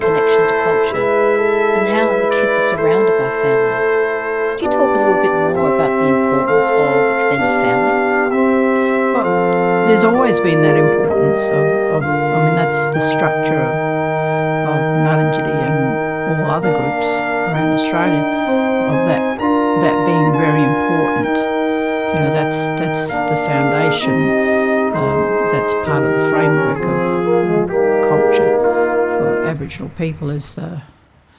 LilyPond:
<<
  \new Staff \with { instrumentName = "trumpet" } { \time 4/4 \tempo 4 = 65 c''4 e''4. d''8 c''4~ | c''4 d''4 e''4 f''4~ | f''4 e''4 f''4 d''4 | dis''4 f''4 g''2~ |
g''2 f''4 g''4~ | g''8 gis''8 ais''4 gis''4 g''4~ | g''4 f''4 dis''4 c''4 | ais'4 gis'4 g'4 f'4 | }
  \new Staff \with { instrumentName = "horn" } { \time 4/4 a'4 b'8 a'8 b'4 a'4~ | a'4 g'2 a'4 | g'2 a'4 f'4 | g'4 ais'2.~ |
ais'1 | c''4 ais'2.~ | ais'4. gis'8 g'4 gis'4 | g'4 f'4 dis'2 | }
  \new Staff \with { instrumentName = "trombone" } { \time 4/4 e'1~ | e'4 d'4 c'2 | d'4 c'2 ais4~ | ais4 f'4 dis'2~ |
dis'2 d'4 dis'4~ | dis'4 f'2 dis'4~ | dis'4 d'4 dis'2~ | dis'8 d'16 cis'16 c'8 ais16 gis16 ais2 | }
  \new Staff \with { instrumentName = "tuba" } { \time 4/4 a4 gis2 a4~ | a4 b4 c'4 a4 | b4 c'4 f4 ais8 gis8 | g4 d4 dis2~ |
dis2 ais4 dis'8 d'8 | c'4 d'2 dis'4 | dis4 ais4 c'4 gis4 | dis4 f4 g8 gis8 ais4 | }
>>